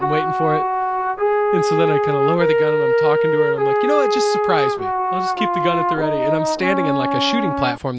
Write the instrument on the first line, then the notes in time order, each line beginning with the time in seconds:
trombone
0.00 F#4
1.18 G#4
2.38 A#4
3.57 G#4
4.78 F#4
5.37 F4
6.01 D#4
6.59 C#4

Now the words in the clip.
and waiting for it. And so then I kind of lower the gun and I'm talking to her and I'm like, you know what? Just surprise me. I'll just keep the gun at the ready. And I'm standing in like a shooting platform